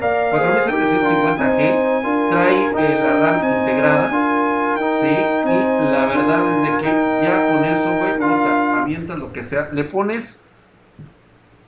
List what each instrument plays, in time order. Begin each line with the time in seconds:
0.00 tuba A#3, trombone A#4, horn D5, trumpet F5
0.36 trombone G#4, horn C5
0.68 tuba D#4, trombone G4, horn A#4, trumpet G5
1.01 tuba D4, trombone F4
1.37 tuba C4, trombone D#4, horn C5, trumpet G#5
2.03 tuba D4, trombone F4, horn A#4
2.73 trombone D#4, tuba D#4, trumpet G5
3.06 tuba D4
3.41 tuba C4, horn C5, trumpet G#5
4.09 tuba D4, trombone F4, horn A#4
4.76 tuba D#4, trombone D#4, trumpet G5
5.42 tuba C4, horn C5, trumpet G#5
6.12 tuba D4, trombone F4, horn A#4
6.83 trombone D#4, tuba D#4, trumpet G5
8.17 tuba D4, trombone F4, trumpet F5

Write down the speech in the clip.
4750G. Trae eh, la RAM integrada. ¿Sí? Y la verdad es de que ya con eso, güey, puta, avientas lo que sea. Le pones